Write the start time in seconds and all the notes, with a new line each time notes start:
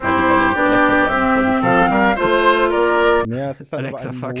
0.00 C4 E4 G4 C5
0.55 B3 D4 D5
1.08 C4 E5
1.61 F3 A4 F5
1.89 G3 A#4
2.15 A3 F4 C5
2.69 A#3 A#4 D5